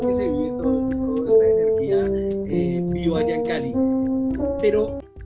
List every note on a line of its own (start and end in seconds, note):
0.00 0.62 B3
0.62 1.25 C4
1.26 1.86 A3
1.86 2.49 G3
2.51 3.14 F3
3.14 3.73 A#3
3.73 4.36 C4
4.38 5.00 C#4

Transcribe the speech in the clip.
que se vive, todo, toda esta energía eh, viva allá en Cali. Pero,